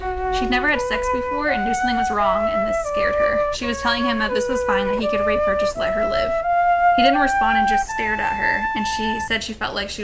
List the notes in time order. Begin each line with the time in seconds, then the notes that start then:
0.00 F#4
0.72 B4
1.45 F#5
2.17 E5
2.84 D5
3.61 C#5
4.28 B4
5.01 D5
5.74 E5
6.42 F5
7.12 G5
7.87 A5